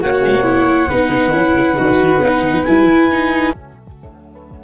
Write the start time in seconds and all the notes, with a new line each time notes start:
0.00 A#3 F#4 C#5 F#5
0.43 E4
0.88 B3 D#4 B4
1.31 C#4 E4
1.76 D#4 F#4
2.19 B3 D#4
2.64 E4 G#5
3.11 D#4